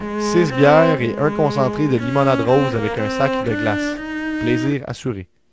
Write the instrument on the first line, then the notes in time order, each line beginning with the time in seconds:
cello
0.00 G#3
0.50 C4
0.98 G#3
1.99 C#4
2.49 C4
2.73 A#3
2.97 C4
3.47 D4
3.96 D#4